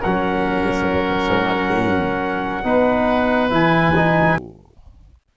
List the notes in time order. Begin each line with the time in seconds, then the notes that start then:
0.00 F#3 C#4 A#4 F#5
2.63 B3 D#4 B4
3.50 E3 E4 G#5
3.95 D#4